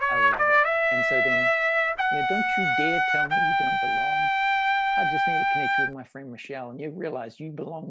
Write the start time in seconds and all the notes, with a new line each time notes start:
0.00 C#5
0.38 D5
0.64 E5
1.97 F#5
3.30 G5